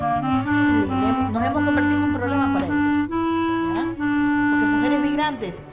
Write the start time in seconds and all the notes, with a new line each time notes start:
0.00 A#3
0.21 C4
0.44 D4
0.86 C4
1.33 A#3
1.54 D4
2.21 C#4
2.65 D4
3.08 E4
3.96 D4